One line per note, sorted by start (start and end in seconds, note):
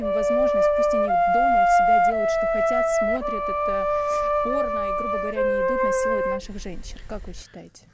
0.00 1.07 D5
1.07 2.11 F5
2.11 3.18 E5
3.19 5.34 D5
5.35 6.42 C5